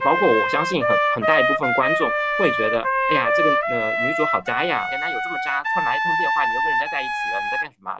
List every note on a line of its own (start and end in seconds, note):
0.00 0.79 C5
0.80 1.20 D5
1.21 1.61 D#5
1.61 1.81 F5
1.81 2.00 D#5
2.00 2.81 D5
2.83 3.23 C5
3.23 3.61 D5
3.61 4.42 E5
4.45 5.63 F#5
5.63 6.84 A5
6.84 7.65 G#5